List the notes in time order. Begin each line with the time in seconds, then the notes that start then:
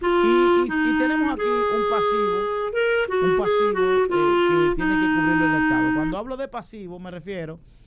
0.01 F4
0.67 D#4
1.36 G#4
2.72 A#4
3.07 F#4
3.42 G#4
3.73 F#4
4.08 F4
4.77 D#4